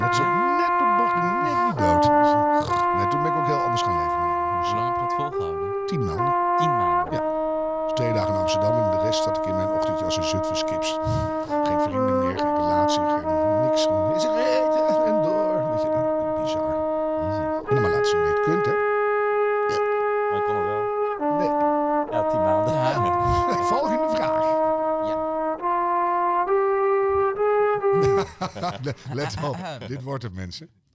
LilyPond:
\new Staff \with { instrumentName = "trombone" } { \time 4/4 \tempo 4 = 68 f'2 d'4 f'4~ | f'2 g'4 f'4 | dis'1~ | dis'4 d'8 c'8 d'4 dis'4~ |
dis'1 | gis'1 | d'4 dis'4 f'4 dis'4~ | dis'4 f'4 g'4 gis'8 g'8 | }